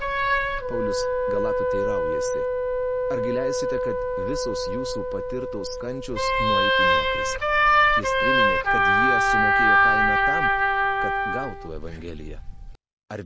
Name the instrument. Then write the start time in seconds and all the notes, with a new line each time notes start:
oboe
0.00 C#5
0.61 B4
6.15 C5
7.40 D5
8.03 C5
8.64 G4